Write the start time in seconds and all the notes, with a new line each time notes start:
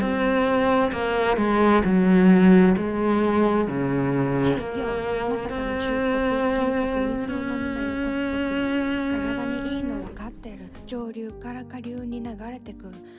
0.00 C4
0.91 A#3
1.37 G#3
1.84 F#3
2.76 G#3
3.67 C#3
4.59 A#3
5.49 C4
7.29 C#4